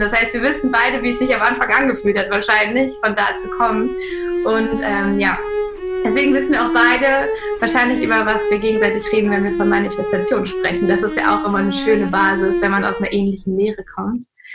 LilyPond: \new Staff \with { instrumentName = "viola" } { \time 4/4 \tempo 4 = 146 gis'1~ | gis'1 | fis'2 f'4 cis'4~ | cis'4 gis'4 fis'2 |
e'4 b'8 a'8 gis'8 e'8 dis'4 | gis'4 a'4 gis'8 fis'8 f'4 | gis'4. fis'8 f'4 dis'4 | cis'4. dis'8 f'4 ais'4 | }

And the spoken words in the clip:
Das heißt, wir wissen beide, wie es sich am Anfang angefühlt hat, wahrscheinlich von da zu kommen. Und ähm, ja, Deswegen wissen wir auch beide wahrscheinlich über was wir gegenseitig reden, wenn wir von Manifestation sprechen. Das ist ja auch immer eine schöne Basis, wenn man aus einer ähnlichen Lehre kommt.